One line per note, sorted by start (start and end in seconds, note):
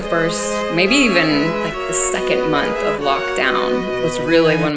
0.00 0.86 G#3
0.00 1.70 G#4
0.00 0.88 C5
0.00 0.85 D#5
0.85 1.29 C#4
0.85 1.28 C#5
0.85 2.13 E5
1.28 1.72 G#3
1.28 1.71 B4
1.72 2.12 A#3
1.72 2.57 F#4
1.72 2.15 C#5
2.12 2.55 B3
2.12 3.00 B4
2.12 2.75 D#5
2.59 2.80 A#3
2.59 2.98 G#4
2.75 3.00 G#3
2.75 2.96 E5
2.98 3.43 A#3
2.98 4.26 F#4
2.98 3.42 C#5
2.98 3.42 F#5
3.42 3.86 B3
3.42 4.70 B4
3.42 4.26 D#5
3.89 4.30 B2
4.26 4.70 E3
4.26 4.49 E4
4.26 4.69 G#5
4.50 4.70 D#4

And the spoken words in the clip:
first, maybe even like the second month of lockdown was really when